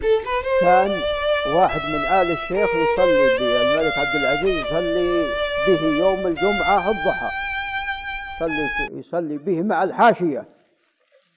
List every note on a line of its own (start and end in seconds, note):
0.02 0.23 A4
0.25 0.43 B4
0.43 0.85 C5
0.85 1.68 D5
1.68 2.52 E5
2.55 2.97 A#4
2.97 3.37 C5
3.37 3.79 D5
3.80 4.43 F5
4.46 4.64 D#5
4.64 6.33 D5
6.36 6.77 F5
6.77 8.46 G5
8.47 8.88 G#5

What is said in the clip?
كان واحد من آل الشيخ يصلي بالملك عبد العزيز يصلي به يوم الجمعة الضحى يصلي يصلي به مع الحاشية.